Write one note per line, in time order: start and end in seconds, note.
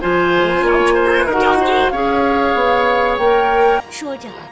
0.00 0.61 F3
0.00 1.28 F4
0.00 0.65 C5
0.00 1.28 G#5
0.61 1.25 A#3
0.61 0.94 C#5
0.94 1.25 C5
1.25 1.91 D#4
1.25 1.57 A#4
1.25 1.89 F#5
1.32 1.93 F#4
1.60 1.92 C5
1.89 2.54 C#4
1.89 3.20 G#4
1.89 3.80 C#5
1.89 3.17 F5
2.54 3.18 B3
3.17 3.80 A#3
3.17 3.80 A#4
3.17 3.80 G5